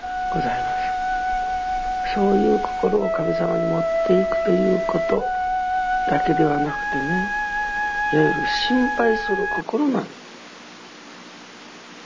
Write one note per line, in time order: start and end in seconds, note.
0.00 2.96 F#5
2.96 5.18 E5
5.18 6.64 F#5
6.64 9.61 G#5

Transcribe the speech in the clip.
ございます。そういう心を神様に持っていくということだけではなくてねいわゆる心配する心なん、ね、